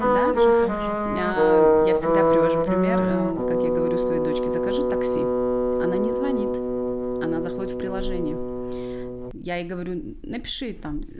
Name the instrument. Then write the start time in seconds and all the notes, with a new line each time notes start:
bassoon
0.00 B3
0.35 A#3
0.67 G#3
1.34 D#3
2.00 E3
2.65 F#3
3.34 B2